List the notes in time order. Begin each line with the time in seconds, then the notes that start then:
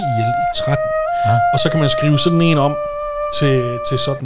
0.00 F5
0.54 D#5
1.06 F5
1.57 D#5
2.10 D5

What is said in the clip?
ihjel i 13. Ah. Og så kan man skrive sådan en om til, til sådan